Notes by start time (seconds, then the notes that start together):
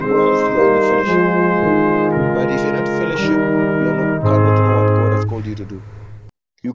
0.00 G#3 C4 D#4 C5
0.54 G3 A#3
1.04 F3 G#3 F4
1.62 D#3
2.11 C#3 A#4
3.17 D#3 G3 D#4
4.21 G#2 C4 G#4